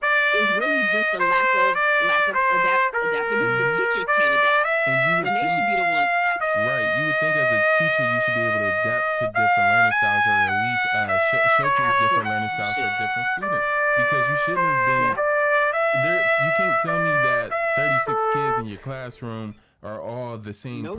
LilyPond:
\new Staff \with { instrumentName = "trumpet" } { \time 4/4 \tempo 4 = 103 d''4 dis''4 c''4 d''4 | c''4 ais'2 d''4 | e''4 f''2 dis''4~ | dis''1 |
f''4 gis''4 fis''4 e''4 | cis''4 fis''2 d''4~ | d''4 c''4 d''4 e''4~ | e''4 d''4 e''4 a'4 | }